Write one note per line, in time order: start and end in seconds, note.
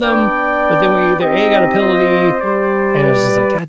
0.00 1.22 B3
0.00 1.21 D4
0.00 1.19 D5
0.00 1.21 G5
1.19 2.42 C4
1.19 1.79 D#4
1.19 1.79 G4
1.19 2.39 D#5
1.79 2.39 F4
1.79 3.00 C5
2.39 3.59 G3
2.39 3.59 G4
2.39 3.59 D5
3.01 3.59 B4